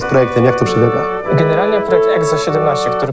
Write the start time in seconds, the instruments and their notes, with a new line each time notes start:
0.00 tuba B3, trombone F#4, clarinet B4, flute D5
0.62 tuba F#3, clarinet A4
1.24 tuba G#3, trombone E4, clarinet B4
1.85 tuba A3, clarinet A4, flute C#5
2.45 tuba F#3, trombone F#4, flute D5